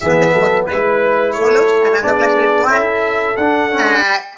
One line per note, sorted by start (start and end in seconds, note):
0.00 0.34 E3
0.00 0.72 B3
0.00 0.32 G#4
0.00 0.65 E5
0.32 0.68 F#3
0.32 0.66 A4
0.65 1.35 G#3
0.65 1.32 B4
0.65 1.35 B4
0.72 2.02 E4
1.32 2.03 A3
1.32 2.02 A4
1.32 1.99 C#5
2.02 2.67 B3
2.02 2.67 D4
2.02 2.68 G#4
2.02 2.70 D5
2.67 3.35 C#4
2.67 3.35 E4
2.67 4.03 A4
2.67 3.36 E5
3.36 4.03 D4
3.36 3.71 D4
3.36 4.03 F#5
3.71 4.03 C#4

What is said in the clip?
son de foto, ¿eh? solos, dando clase virtual, ah,